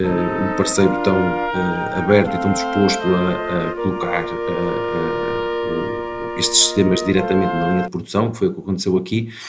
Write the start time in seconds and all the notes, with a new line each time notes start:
0.00 C4 D#4 A4 D#5
0.75 D4 F4 A#4 F5
1.50 D#4 G5
2.23 A3 C4 C5 F5
2.99 F4 D#5
3.75 A#3 A#4 D5
6.56 D#5
7.13 A3 C5 F5